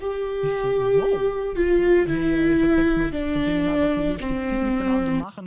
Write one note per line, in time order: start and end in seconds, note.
0.00 1.56 G4
1.56 2.08 F4
2.08 3.12 E4
3.12 4.17 D4
4.20 5.23 C4